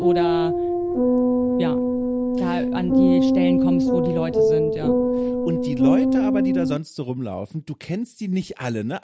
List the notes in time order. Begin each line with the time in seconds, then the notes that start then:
0.00 F4
0.95 B3
2.89 C4
3.85 B3
4.32 A3
4.83 B3
5.79 C4